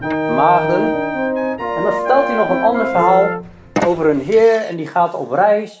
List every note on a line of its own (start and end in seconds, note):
0.00 0.67 D#3
0.00 1.59 D#4
0.00 1.14 A#4
0.00 1.34 G5
0.67 0.90 D#4
0.92 1.13 D4
1.13 1.58 C4
1.13 1.59 C5
1.34 1.57 G#5
1.57 2.47 A#3
1.57 2.47 F4
1.57 2.48 D5
1.57 2.03 A#5
2.04 2.72 G5
2.47 2.93 C4
2.47 2.92 E4
2.47 3.38 C5
2.73 3.41 F5
2.94 3.39 F3
2.94 3.42 A4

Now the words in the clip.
maagden. En dan vertelt hij nog een ander verhaal over een heer en die gaat op reis.